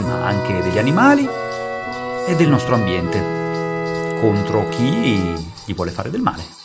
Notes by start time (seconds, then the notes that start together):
0.00 B2 D#4 F#4 B4
1.23 A#3 F#4 C#5 E5
1.83 B3 B4
2.43 B2 D#5
3.01 E3 G#4 E5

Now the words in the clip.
ma anche degli animali e del nostro ambiente contro chi gli vuole fare del male